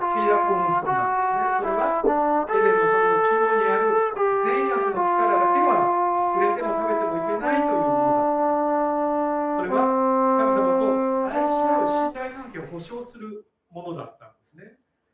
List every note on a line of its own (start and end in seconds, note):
0.00 0.82 F4
0.85 1.63 F#4
1.63 2.04 E4
2.06 2.47 D4
2.48 4.12 A4
4.15 4.95 G4
4.95 6.59 F4
6.59 7.41 E4
7.41 9.67 D4
9.67 11.31 C4
11.31 12.13 D4